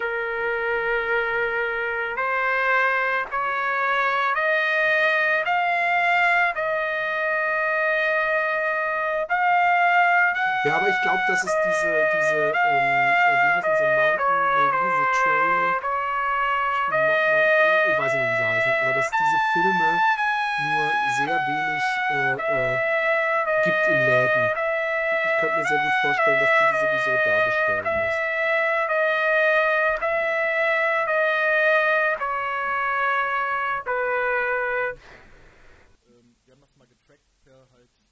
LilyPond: \new Staff \with { instrumentName = "trumpet" } { \time 4/4 \tempo 4 = 55 ais'2 c''4 cis''4 | dis''4 f''4 dis''2~ | dis''8 f''4 fis''4 dis''4 f''8~ | f''8 dis''8 cis''8 c''4 cis''4 dis''8~ |
dis''8 e''4 a''4 gis''4 fis''8~ | fis''8 e''4 dis''4 e''4 fis''8 | e''8 dis''4 e''4 dis''4 e''8~ | e''8 dis''4 cis''4. b'4 | }